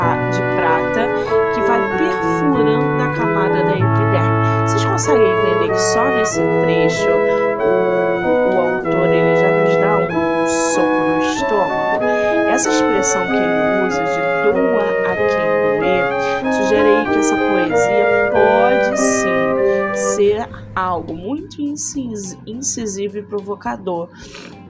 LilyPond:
<<
  \new Staff \with { instrumentName = "trumpet" } { \time 4/4 \tempo 4 = 95 b'2 cis''2 | b'2 a'2 | cis''4 dis''4 e''2 | fis''2 e''2 |
gis''2 a''4 gis''4 | fis''2 f''4 dis''4~ | dis''4 f''8 g''8 gis''4 g''4 | f''4 g''4 dis''4 d''4 | }
  \new Staff \with { instrumentName = "horn" } { \time 4/4 fis'4. gis'8 a'2~ | a'4 gis'4 e'2 | a'2 gis'8 a'8 b'4 | cis''4 b'8 fis'8 gis'2 |
b'2 cis''8 dis''4. | c''8 cis''8 dis''4 cis''2 | c''4 cis''4 c''4 ais'8 c''8 | d''2~ d''8 c''4 b'8 | }
  \new Staff \with { instrumentName = "trombone" } { \time 4/4 d'2 e'4 fis'4~ | fis'4 e'8 d'8 cis'2 | e'4 fis'4 b4 e'4~ | e'4 dis'4 b2 |
e'4 fis'4 e'8 fis'8 gis'4 | a'4 gis'2 ais'4 | gis'2 dis'8 f'8 g'8 gis'8 | ais'4 b'4 g'2 | }
  \new Staff \with { instrumentName = "tuba" } { \time 4/4 b,4 b4 a8 g8 fis8 e8 | d4 e4 a,2 | a8 gis8 fis4 e4 gis4 | a4 b4 e2 |
e'4 dis'4 cis'4 b8 e'8 | dis'8 cis'8 c'4 cis'4 fis4 | gis4 cis'4 c'8 d'8 dis'4 | ais8 gis8 g4 c'4 g4 | }
>>